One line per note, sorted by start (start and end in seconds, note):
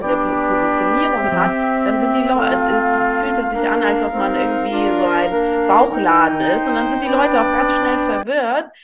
0.00 1.15 B3
0.00 1.17 D4
0.00 2.36 G4
0.00 1.16 D5
1.15 2.33 C4
1.15 3.52 C4
1.15 2.34 E5
2.33 3.50 A3
2.33 3.54 F4
2.33 5.88 F5
3.52 4.12 A#3
3.52 4.11 D4
3.52 6.47 A#4
4.11 4.70 C4
4.11 4.69 D#4
4.69 5.29 D4
4.69 5.28 F4
5.28 5.89 A#3
5.28 5.87 D4
5.89 7.06 D#4
5.89 7.03 D#4
5.89 8.23 G5
6.47 7.06 C5
7.03 8.21 B3
7.03 8.23 D4
7.03 8.23 D5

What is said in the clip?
in der Positionierung mhm. hat, dann sind die Leute, also es fühlt es sich an, als ob man irgendwie so ein Bauchladen ist und dann sind die Leute auch ganz schnell verwirrt,